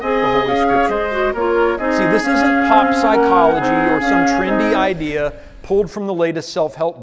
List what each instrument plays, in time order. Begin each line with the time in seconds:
0.00 bassoon C4, clarinet G#4, oboe D#5, flute G#5
0.45 bassoon C#4, flute F5
0.68 oboe C#5
0.88 bassoon G#3, oboe C5, flute D#5
1.11 clarinet F#4
1.33 bassoon A#3, clarinet F4, oboe A#4, flute C#5
1.78 bassoon C4, clarinet D#4, oboe G#4, flute D#5
2.21 bassoon C#4, clarinet C#4, flute F5
2.69 bassoon C4
3.09 bassoon A#3, oboe A#4, flute F#5
3.54 bassoon C4, clarinet D#4, oboe G#4
3.99 clarinet C#4, bassoon C#4, flute F5
4.44 bassoon C4, clarinet D#4, flute D#5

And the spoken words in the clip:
the Holy Scriptures. See, this isn't pop psychology or some trendy idea pulled from the latest self help